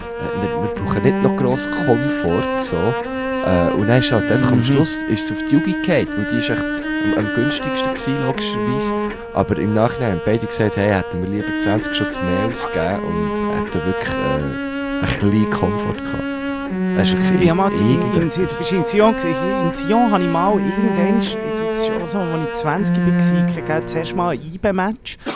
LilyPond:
\new Staff \with { instrumentName = "cello" } { \time 4/4 \tempo 4 = 79 ais4 g4 d'4 c'8 ais8 | c'4 d'4 dis'2 | d'4 dis'8 d'8 c'8 ais8 gis4 | ais2. dis'8 d'8 |
c'8 ais8 gis4 ais8 c'8 cis'4 | gis4 cis'4 fis4 gis4 | ais4 c'4 cis'4 g4 | a4 ais4 f4 ais,4 | }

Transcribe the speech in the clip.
Äh, wir, wir brauchen nicht noch gross Komfort. So. Äh, und dann ist halt einfach am Mhm. Schluss ist es auf die Yugi gefallen, weil die ist echt am, am günstigsten gewesen, logischerweise. Aber im Nachhinein haben beide gesagt, hey, hätten wir lieber 20 Schutz mehr ausgegeben und hätten wirklich äh, ein bisschen Komfort gehabt. Wirklich Ich bin mal in, in, in, du bist in Sion. In Sion habe ich mal irgendwann, das ist auch so, als ich 20 war, kriege ich zuerst mal ein IBE-Match.